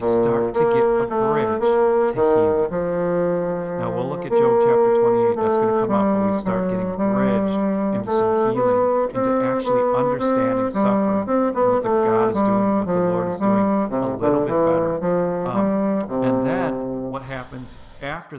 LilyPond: \new Staff \with { instrumentName = "bassoon" } { \time 4/4 \tempo 4 = 112 ais,4 ais4 a4 ais4 | dis4 f2. | ais2 a4 g4 | fis4 g2 a4 |
b4 c'4 b4 c'4 | g4 c'8 b8 a4 g4 | f4 g4 c8 d8 e4 | f4 g4 c2 | }